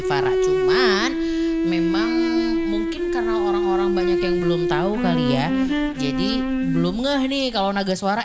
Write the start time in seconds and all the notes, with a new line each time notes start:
0.00 F#4
0.99 E4
2.96 F4
4.94 B3
5.45 C4
5.69 D4
5.96 C4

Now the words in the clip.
Farah. Cuman memang mungkin karena orang-orang banyak yang belum tahu kali ya. Jadi belum ngeh nih kalau Naga Suara